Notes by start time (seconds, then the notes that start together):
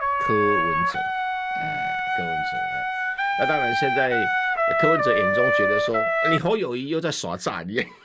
0.00 C#5
0.93 F#5
3.17 G5
4.10 F#5
4.56 E5
4.98 D5
5.93 E5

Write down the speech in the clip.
柯文哲，哎，柯文哲，哎，那当然，现在柯文哲眼中觉得说，你侯友谊又在耍诈，你